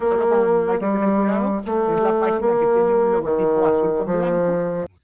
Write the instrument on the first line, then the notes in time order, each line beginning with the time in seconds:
bassoon
0.00 A#3
0.80 G3
1.65 A3
2.41 A#3
3.24 D#3
4.06 F3